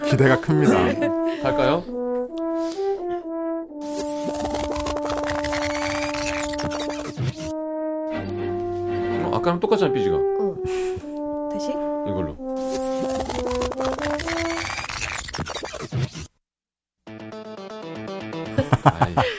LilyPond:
\new Staff \with { instrumentName = "horn" } { \time 4/4 \tempo 4 = 131 d'8 e'8 fis'4 e'4 d'4 | b4 e'4 g'8 f'8 e'4 | d'1~ | d'1 |
dis'2 f'2~ | f'4 g'2 fis'4 | d'2. c'4~ | c'4 b4 c'8 d'8 e'4 | }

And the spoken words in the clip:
기대가 큽니다. 네. 갈까요? 어, 아까랑 똑같잖아, 삐지가. 어 다시 이걸로. 아이,